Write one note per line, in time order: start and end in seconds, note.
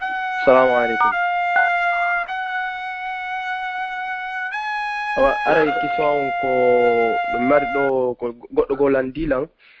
0.00 1.12 F#5
1.12 2.25 F5
2.27 4.51 F#5
4.51 5.64 G#5
5.66 7.89 F5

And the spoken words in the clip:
salamu aleykum. Awa aray question on ko ɗo mari ɗo ko goɗɗo goo landilan